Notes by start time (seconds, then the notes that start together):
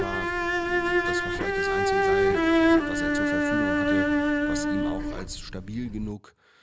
0.00 F4
1.41 G4
2.34 E4
2.79 D4